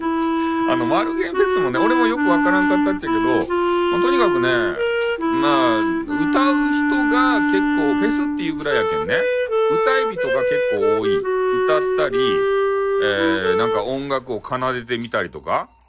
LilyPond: \new Staff \with { instrumentName = "clarinet" } { \time 4/4 \tempo 4 = 139 e'2. fis'4 | e'4 d'2 e'4 | f'2. ais'4 | e'2 d'2~ |
d'1 | a'4 b'4 a'4. b'16 c''16 | b'4 a'8 g'8 fis'2 | g'2~ g'8 e'8 a'4 | }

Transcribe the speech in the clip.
あの、マルゲンフェスもね、俺もよくわからんかったっちゃけど、まあ、とにかくね、まあ、歌う人が結構、フェスっていうぐらいやけんね。歌い人が結構多い。歌ったり、えー、なんか音楽を奏でてみたりとか、